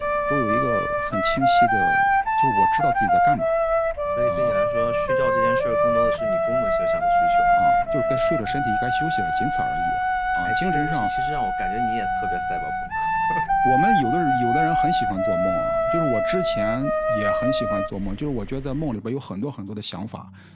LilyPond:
\new Staff \with { instrumentName = "flute" } { \time 4/4 \tempo 4 = 107 d''2 e''8 f''8 g''4 | a''4 f''16 g''16 f''8 e''4 d''4~ | d''4 c''4 d''4 e''4~ | e''8 f''4. e''4 fis''4~ |
fis''1~ | fis''2. a''4 | g''4 fis''2 e''4~ | e''2 dis''2 | }